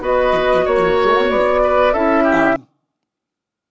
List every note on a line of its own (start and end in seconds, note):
0.00 0.64 B3
0.00 1.91 F#4
0.00 0.65 B4
0.00 0.66 D#5
0.65 1.30 A#3
0.65 1.61 C#5
0.65 1.30 C#5
1.30 1.93 B3
1.30 1.93 D5
1.63 1.93 B4
1.93 2.56 C#4
1.93 2.56 E4
1.93 2.23 A4
1.93 2.56 E5
2.23 2.55 G4